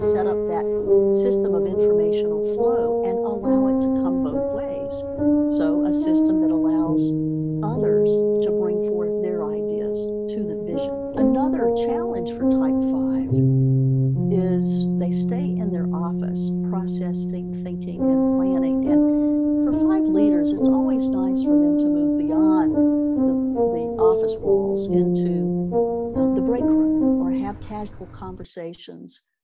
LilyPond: \new Staff \with { instrumentName = "tuba" } { \time 4/4 \tempo 4 = 70 gis4 g4 gis4 ais4 | c'4 cis'4 d'4 dis'4 | dis4 gis2.~ | gis8 cis'8 c'8 ais4 c'4 c8~ |
c8 f2.~ f8~ | f4 c'4 d'4 dis'8 d'8 | c'4 d'4 dis'8 d'8 c'8 ais8 | a8 g8 f4 ais8 c'8 dis'8 c'8 | }